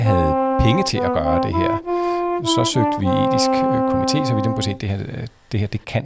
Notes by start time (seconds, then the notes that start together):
0.00 C4
0.92 B3
1.21 C4
1.49 E4
1.81 F4
2.41 E4
2.71 D4
3.00 C4